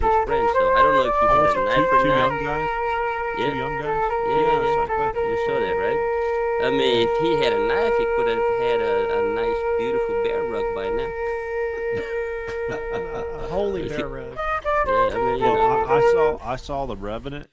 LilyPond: \new Staff \with { instrumentName = "flute" } { \time 4/4 \tempo 4 = 117 a'8 ais'8 c''4 d''4 c''4~ | c''8 ais'2. a'8 | ais'4. a'8 ais'2~ | ais'1~ |
ais'1~ | ais'1~ | ais'1 | dis''8 d''8 c''8 ais'8 a'4 ais'4 | }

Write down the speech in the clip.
his friend. So I don't know if he had a knife two, or two not. young guys. Yeah. Two young guys. Yeah, yeah. yeah. I, you saw that, right? Yeah. I mean, yeah. if he had a knife, he could have had a, a nice, beautiful bear rug by now. a holy bear rug. Yeah, I mean, well, you know, I, I, saw I saw the Revenant,